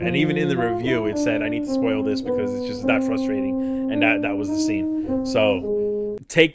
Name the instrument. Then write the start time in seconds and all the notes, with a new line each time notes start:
tuba
0.00 F3
0.56 F4
0.86 E4
1.12 D4
1.67 C4
2.25 B3
2.82 C4
3.93 D4
4.47 D#4
5.07 C4
5.61 G#3